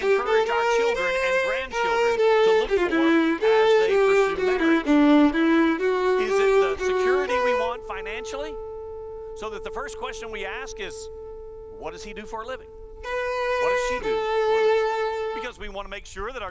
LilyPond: \new Staff \with { instrumentName = "violin" } { \time 4/4 \tempo 4 = 124 g'8 a'8 ais'4 c''4. ais'8~ | ais'8 a'4 g'16 f'16 e'4 a'4 | g'4 fis'8 e'8 d'4 e'4 | fis'4 g'4 fis'4 b'4 |
a'1~ | a'1~ | a'2. b'4~ | b'4 a'2. | }